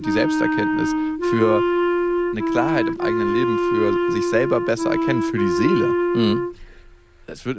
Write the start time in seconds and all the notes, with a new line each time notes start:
0.00 D#4
1.18 F4
2.35 E4
2.97 F4
4.75 E4
5.33 F4